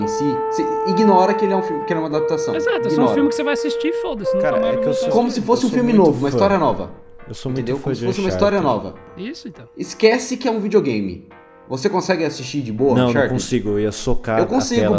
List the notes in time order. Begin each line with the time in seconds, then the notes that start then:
0.00 A4
2.11 A#4
4.23 C5
5.25 A#4